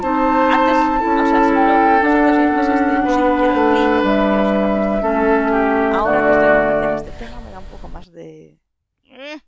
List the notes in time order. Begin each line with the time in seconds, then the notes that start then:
0.00 C4 D#4 C5 A5
0.99 C#4 E4 A4
1.54 G5
2.01 D4 F#5
2.54 C#4
3.04 B3 B4
3.53 A3
4.02 G3 E5
5.01 A3 C#4 A4
5.51 G4
6.02 D3 A3 F#4 D5